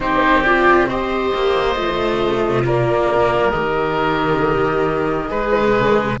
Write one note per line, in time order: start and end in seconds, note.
0.00 1.32 C4
0.00 0.44 D#4
0.00 0.88 G4
0.00 0.42 C5
0.42 0.88 F4
0.42 0.86 D5
0.88 1.75 G4
0.88 2.64 C5
0.88 2.65 D#5
1.34 1.75 A#3
1.75 2.64 A3
1.75 3.52 F4
2.64 3.52 A#3
2.64 5.30 A#4
2.64 3.50 D5
3.50 5.30 D#3
3.50 5.27 G4
3.50 6.15 D#5
5.27 6.18 G#3
5.27 6.15 G#4
5.27 6.18 B4